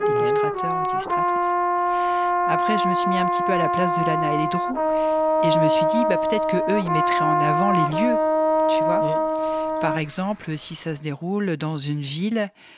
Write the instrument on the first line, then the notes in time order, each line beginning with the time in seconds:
trombone
0.00 G#4
0.53 F#4
1.08 F4
4.74 D#4
6.86 F4
7.90 D#4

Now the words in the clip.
d'illustrateurs ou d'illustratrices. Après, je me suis mis un petit peu à la place de Lana et des Drous. Et je me suis dit, bah, peut-être que eux, ils mettraient en avant les lieux, tu vois. Mm. Par exemple, si ça se déroule dans une ville